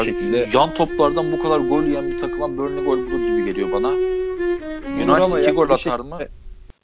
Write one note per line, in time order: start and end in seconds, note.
0.00 0.42 F4
0.42 0.85 D#4
0.88 2.63 F4
2.63 3.06 F#4
3.07 3.50 F4
3.51 4.37 F#4
4.37 4.59 F4
4.59 4.81 D#4
4.83 5.24 C#4
5.24 5.68 F#4